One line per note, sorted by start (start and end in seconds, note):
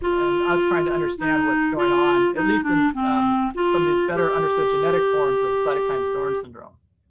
0.01 1.18 F4
1.18 1.76 D#4
1.76 2.34 F4
2.34 2.63 D#4
2.63 2.92 D4
2.93 3.52 C4
3.54 4.13 F4
4.13 6.44 G4